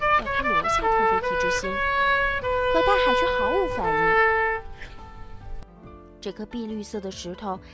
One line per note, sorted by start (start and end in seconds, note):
0.00 0.20 D5
0.25 0.43 C#5
0.43 0.63 D5
0.63 0.82 E5
0.82 1.22 A4
1.22 1.62 B4
1.62 2.42 C#5
2.42 3.82 B4
3.83 4.63 A4